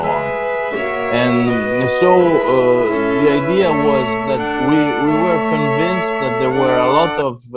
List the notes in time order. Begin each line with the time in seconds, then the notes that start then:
0.00 G#3 G#4 B4 E5
0.75 A#3 F#4 C#5
1.46 B3 B4 D#5
2.17 G#3 E4 E5
2.88 C#4 A4
3.26 B4
3.62 A3 A4 C#5
4.36 D4 D5 F#5
5.06 A3 C#5 E5
6.51 D4 D5 F#5